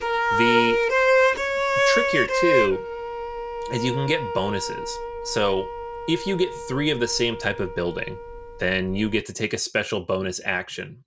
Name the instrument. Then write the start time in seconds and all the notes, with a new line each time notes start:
violin
0.01 A#4
0.89 C5
1.37 C#5
2.28 C5
2.70 A#4